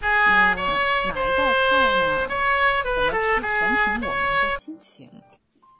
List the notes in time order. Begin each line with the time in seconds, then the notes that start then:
0.02 G#4
0.56 C#5
1.15 C5
2.28 C#5
2.84 B4
3.12 A4
3.41 G#4
4.01 C#5